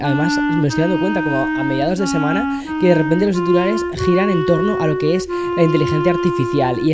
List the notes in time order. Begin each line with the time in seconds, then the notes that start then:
0.00 D4
0.66 D#4
1.96 C#4
2.63 D#4
3.31 F4
3.95 F#4
5.25 F4